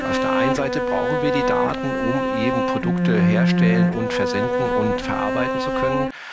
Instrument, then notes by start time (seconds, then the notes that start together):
cello
0.00 C4
0.58 B3
1.70 C4
2.82 F3
3.92 B3
5.00 C4